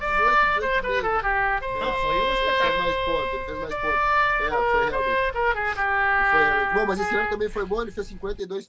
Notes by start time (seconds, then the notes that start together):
0.00 D5
0.61 C5
0.83 B4
1.02 A4
1.23 G4
1.61 C5
3.70 D5
4.50 A#4
4.91 C5
5.34 A#4
5.55 G#4
5.76 G4
6.97 G#4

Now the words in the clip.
18, 18,5, né? Não, é, foi um espetáculo. Ele fez mais ponto, ele fez mais ponto. É, foi realmente. E foi realmente. Bom, mas esse ano também foi bom, ele fez 52